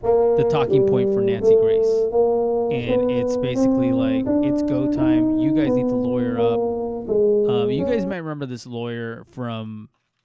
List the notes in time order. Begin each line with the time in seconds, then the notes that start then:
0.03 A#3
0.69 G3
1.41 A3
2.11 A#3
2.87 B3
3.55 C4
4.25 D4
4.97 D#4
5.65 B3
6.36 A#3
7.07 G#3
7.78 C#4